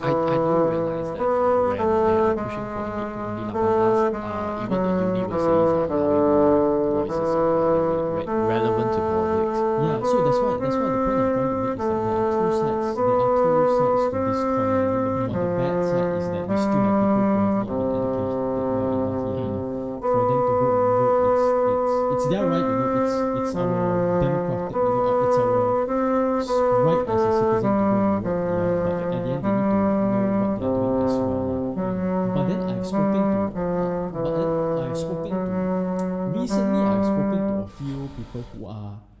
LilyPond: \new Staff \with { instrumentName = "bassoon" } { \time 4/4 \tempo 4 = 51 e4 b8 a8 gis4 a8 gis8 | fis8 e8 d4 e4 a4~ | a8 b8 c'4 a4 b4 | c'4 f4 g4 c4~ |
c4 b2 c'4 | f4 b4 c'8 b8 a8 g8 | f4 g4 c4 fis4 | g8 f8 e4 fis4 g4 | }